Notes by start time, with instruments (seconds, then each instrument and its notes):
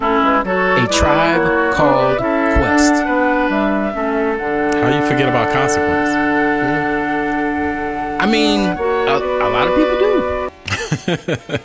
0.00 bassoon A3, clarinet C#4, oboe E4, flute A4
0.22 bassoon G#3, flute B4
0.43 bassoon F#3, clarinet F#4, oboe A4, flute C#5
0.86 bassoon G#3, clarinet E4, oboe B4, flute D5
1.29 bassoon A#3, oboe F#4, flute C#5
1.74 bassoon B3, clarinet D4, flute D5
1.97 clarinet G4, oboe B4
2.17 bassoon C#4, clarinet E4, oboe A4, flute E5
2.60 clarinet D4, bassoon D4, flute F#5
3.05 bassoon B3, oboe B4
3.49 bassoon G3, flute E5
3.92 bassoon A3, clarinet C#4, oboe A4
4.37 bassoon D3, clarinet D4, flute F#5
8.32 bassoon D4
8.54 oboe B4
8.75 bassoon A#3, clarinet F#4, oboe C#5
9.18 bassoon B3, oboe B4, flute D5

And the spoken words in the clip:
A tribe called Quest. How you forget about consequence? Yeah. I mean, a, a lot of people do.